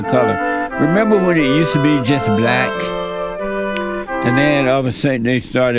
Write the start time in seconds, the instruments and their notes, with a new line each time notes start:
0.00 bassoon A3, clarinet C4, oboe A4, flute F5
0.34 bassoon B3, clarinet D4
0.68 bassoon C4, clarinet E4, oboe G4, flute E5
1.02 clarinet F4, oboe A4
1.36 bassoon B3, clarinet G4, oboe B4, flute D5
1.71 flute E5
2.04 bassoon A3, clarinet A4, oboe C5, flute F5
2.40 bassoon G3, flute E5
2.72 bassoon F3, flute D5
3.37 bassoon G3, clarinet G4, oboe B4
3.71 clarinet F4
4.06 bassoon C3, clarinet E4, oboe G4, flute C5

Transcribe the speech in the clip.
of color. Remember when it used to be just black? And then all of a sudden they started